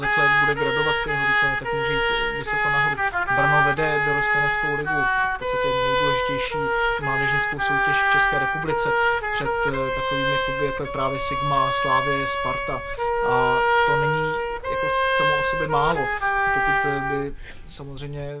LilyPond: \new Staff \with { instrumentName = "oboe" } { \time 4/4 \tempo 4 = 111 gis'4 ais'4 gis'4 ais'4~ | ais'8 gis'4 g'16 f'16 g'4 gis'4~ | gis'4 fis'4 b'2 | ais'4 gis'4 g'2 |
ais'4 gis'8 ais'8 c''2 | cis''1 | ais'2. c''4~ | c''4 ais'8 gis'8 g'2 | }